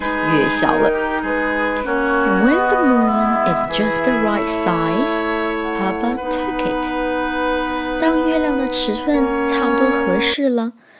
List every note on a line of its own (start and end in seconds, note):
0.00 0.61 G#3
0.00 1.83 D#4
0.00 0.92 G#4
0.00 0.59 B4
0.61 1.22 D#3
0.61 1.24 A#4
0.92 1.22 G4
1.22 1.84 G#3
1.22 1.83 G#4
1.22 1.86 B4
1.83 2.47 A#3
1.83 2.45 C#4
1.83 3.05 F#4
1.83 2.48 C#5
2.46 3.70 B3
2.46 3.09 B3
2.46 3.10 D#5
3.05 3.66 G#3
3.05 3.67 E4
3.12 5.56 E5
3.66 4.28 E3
3.66 6.19 E4
3.66 4.30 G#4
4.31 6.17 A3
4.31 6.16 C#5
5.56 10.34 F#5
6.16 9.12 B3
6.16 9.11 D#4
6.16 9.10 B4
9.11 10.34 A#3
9.11 10.34 C#4
9.11 10.34 C#5